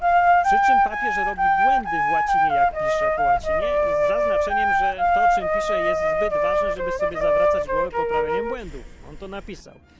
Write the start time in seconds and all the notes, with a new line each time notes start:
0.00 F5
0.43 G5
0.89 G#5
1.37 G5
1.84 G#5
2.28 G5
2.49 F5
2.72 D#5
3.16 F5
3.43 D#5
3.60 D5
4.48 G5
4.97 F5
5.40 D#5
6.30 D5
6.77 C5
6.99 D5
7.13 D#5
7.20 D5
7.67 C5
7.92 A#4